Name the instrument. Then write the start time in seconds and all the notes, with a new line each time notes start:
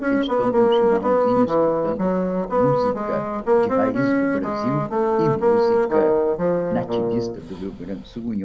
bassoon
0.00 C#4
0.28 B3
0.52 A#3
1.01 B3
1.46 E3
1.98 F#3
2.49 B3
2.94 G#3
3.45 A#3
3.68 C4
3.92 C#4
4.42 G#3
4.89 A3
5.40 A#3
5.89 D#3
6.37 F3
6.86 A#2